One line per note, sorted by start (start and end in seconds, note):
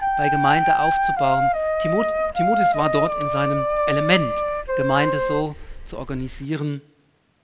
0.00 1.16 G5
1.16 1.53 F5
1.53 2.31 D#5
2.34 2.73 F5
2.73 3.08 D#5
3.08 4.64 D5
4.67 5.45 C5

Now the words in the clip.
bei Gemeinde aufzubauen. Timot Timotheus war dort in seinem Element, Gemeinde so zu organisieren,